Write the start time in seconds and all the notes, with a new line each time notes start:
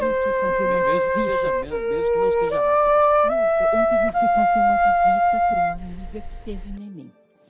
0.00 C5
1.70 A#4
2.50 D5
3.29 E5
4.12 F5